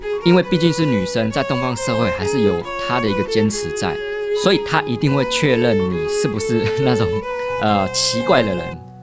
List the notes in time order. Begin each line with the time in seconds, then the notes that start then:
0.02 G#4
0.21 A#4
0.43 B4
1.29 C#5
1.76 C5
2.19 G#4
2.64 C#5
3.06 B4
3.26 A4
3.52 G#4
5.05 B4
5.47 A4
5.92 G#4
6.37 A4
7.22 B4
7.66 C5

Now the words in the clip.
因为毕竟是女生，在东方社会还是有她的一个坚持在，所以她一定会确认你是不是那种呃奇怪的人，